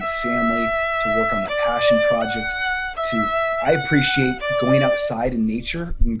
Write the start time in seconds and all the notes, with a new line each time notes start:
0.00 E5
1.48 D5
2.21 F#5
2.96 E5
3.66 F#5
4.40 D5